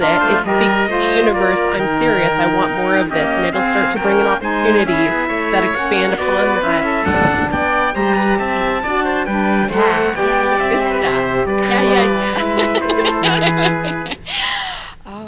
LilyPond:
<<
  \new Staff \with { instrumentName = "trumpet" } { \time 4/4 \tempo 4 = 136 ais'8 c''8 dis''2 d''4 | g''2. dis''4 | f''4 g''4 gis''4 e''4~ | e''4 fis''4 d''4 e''4 |
fis''4 g''4 ais''4 a''4~ | a''4 g''4 fis''4 g''4 | e''2 d''2 | e''4 c''4 b'2 | }
  \new Staff \with { instrumentName = "oboe" } { \time 4/4 f'4 ais'4 c''4 ais'4~ | ais'2. g'4 | gis'4 ais'4 c''4 gis'4 | cis''2 b'4. a'8~ |
a'4 d''4 c''8 b'8 e''4 | d''8 c''8 b'4 c''4 d''4~ | d''8 c''16 b'16 c''4 b'2~ | b'4. a'8 gis'2 | }
  \new Staff \with { instrumentName = "saxophone" } { \time 4/4 d'4 g'4 f'2 | dis'2. ais4 | c'4 cis'4 dis'4 e'4~ | e'4 cis'4 fis'4 e'4 |
d'2 g'2 | fis'4 d'4 a'4 g'4~ | g'1 | e'1 | }
  \new Staff \with { instrumentName = "cello" } { \time 4/4 ais8 a8 g4 a4 ais4 | dis2 dis'4 cis'4 | c'4 ais4 gis4 cis'8 b8 | a4 ais4 b4 cis'4 |
d'4 b4 g4 c'4 | d'4 g4 a4 b4 | c'4 c4 g2 | gis4 a4 e2 | }
>>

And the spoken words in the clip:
it. It Yeah. speaks to the universe, I'm serious, I want more of this and it'll start to bring in opportunities that expand upon that. Oh, I just got tingles. Yeah. Yeah, yeah, Ah, good yeah. Yeah, yeah, Cool. oh,